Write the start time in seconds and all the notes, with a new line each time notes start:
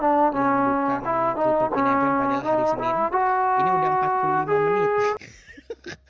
0.00 D4
0.32 C#4
1.05 E4
1.35 D#4
1.74 C#4
2.43 D#4
2.78 E4
3.11 F#4
4.47 G#4